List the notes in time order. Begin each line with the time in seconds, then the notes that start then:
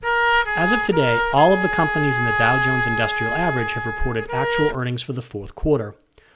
0.02 A#4
0.45 G#4
0.91 A#4
1.36 G#4
4.28 A#4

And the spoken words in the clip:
As of today, all of the companies in the Dow Jones Industrial Average have reported actual earnings for the fourth quarter.